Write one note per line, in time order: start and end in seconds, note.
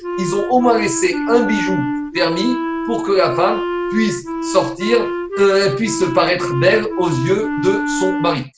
0.00 0.53 F4
0.56 1.08 E4
1.08 2.11 D4
2.11 3.16 E4
3.16 4.21 F4
4.22 4.75 E4
4.77 5.28 F4
5.28 5.81 G4
5.81 6.34 E4
6.34 6.86 F4
6.86 7.38 E4
7.38 8.43 D4